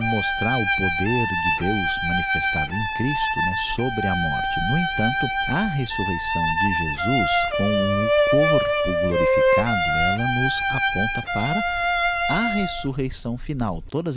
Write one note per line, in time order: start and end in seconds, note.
0.00 1.05 G5
1.05 1.59 A5
1.61 2.68 G5
2.70 3.77 A5
3.78 5.89 G5
5.89 6.96 A5
6.97 7.51 F5
7.51 9.11 D5
9.11 9.65 C5
9.66 10.17 F5
10.17 11.25 G5
11.26 12.87 F5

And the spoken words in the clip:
mostrar o poder de Deus manifestado em Cristo né, sobre a morte. No entanto, a ressurreição de Jesus, com o corpo glorificado, ela nos aponta para a ressurreição final. Todas